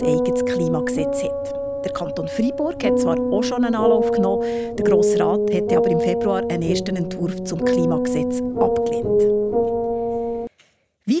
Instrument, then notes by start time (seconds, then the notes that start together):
tuba
0.00 B3
0.95 C#4
2.82 B3
3.80 A#3
4.77 G#3
5.67 A#3
6.67 F#3
7.59 B3
8.55 A#3
9.03 G#3
9.52 A#3